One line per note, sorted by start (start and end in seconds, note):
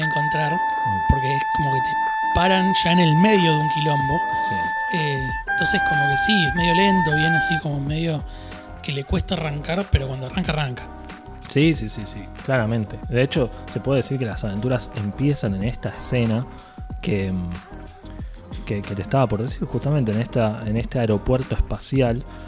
0.00 5.45 A5
5.46 6.55 G5
6.55 7.10 A5
7.10 7.64 G5
7.64 18.00 F#5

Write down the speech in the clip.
a encontrar? Mm, Porque es como que te paran ya en el medio de un quilombo. sí. Eh, entonces como que sí, es medio lento, viene así como medio que le cuesta arrancar, pero cuando arranca, arranca. Sí, sí, sí, sí, claramente. De hecho, se puede decir que las aventuras empiezan en esta escena que, mm, que, que te estaba por decir, justamente en, esta, en este aeropuerto espacial,